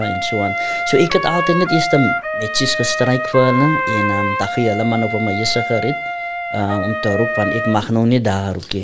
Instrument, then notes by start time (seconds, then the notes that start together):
trumpet
0.00 F5
1.10 C#5
1.65 F5
2.22 D#5
3.33 C5
4.42 F5
6.68 D#5